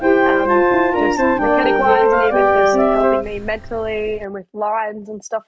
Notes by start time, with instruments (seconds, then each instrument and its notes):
0.00 tuba E4, saxophone G4, flute C5, clarinet G5
0.46 tuba F4, saxophone F4, clarinet A5
0.71 tuba E4
0.91 tuba D4, flute A#4, clarinet A#5
1.16 tuba C4, saxophone E4, flute C5, clarinet A5
1.36 tuba A#3, saxophone D4, flute D5, clarinet G5
1.61 tuba G3, flute A#4
1.84 tuba A3, saxophone A4, flute C5
2.10 clarinet F5
2.29 tuba B3, saxophone G4, flute D5, clarinet G5
2.54 tuba G3
2.72 tuba C4, clarinet E5
3.02 flute C5